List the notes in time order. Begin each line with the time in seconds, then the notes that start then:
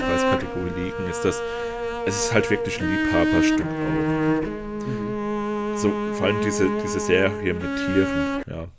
0.00 C4
0.41 A#3
2.80 D#4
3.62 D#3
4.44 G#3
7.60 C#4